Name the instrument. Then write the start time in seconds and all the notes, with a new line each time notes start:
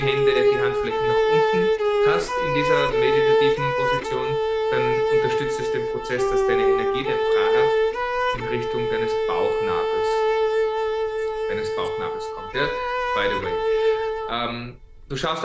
violin
0.00 G#4
0.89 A4
1.78 G#4
2.27 B4
2.91 A4
3.56 B4
4.03 A4
6.15 G4
7.04 A4
7.93 B4
8.40 A4
12.53 B4
13.43 A4